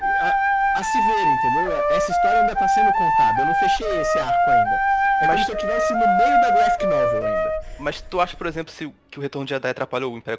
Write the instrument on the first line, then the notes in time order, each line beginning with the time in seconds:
flute
0.00 G5
0.81 A5
1.65 D5
2.08 F5
2.55 G5
2.93 A5
3.35 G5
3.81 D#5
4.26 F5
4.64 G5
5.51 D#5
5.93 F5
6.78 D5
7.21 D#5